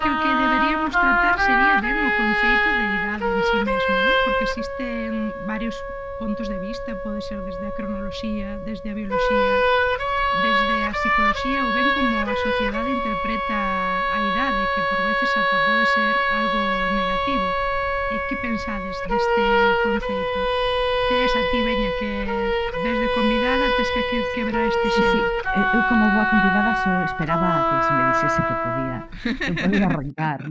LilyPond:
\new Staff \with { instrumentName = "oboe" } { \time 4/4 \tempo 4 = 66 dis'4 f'8 g'8 gis'4. ais'8 | c''4 cis''2.~ | cis''2 b'4 cis''4 | d''8 cis''4 b'8 cis''2~ |
cis''1~ | cis''4 ais'4 b'2~ | b'8 ais'8 b'2 ais'4 | fis'2 e'2 | }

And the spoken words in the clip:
que o que deberíamos tratar sería ben o conceito de idade en sí mesmo, non? Porque existen varios puntos de vista, pode ser desde a cronoloxía, desde a bioloxía, desde a psicoloxía ou ben como a sociedade interpreta a idade, que por veces ata pode ser algo negativo. E que pensades deste conceito? Teresa, ti veña que ves de convidada, tes que aquí quebrar este xelo. Sí, sí. Eu como boa convidada só esperaba que se me dixese que podía, que podía arrancar,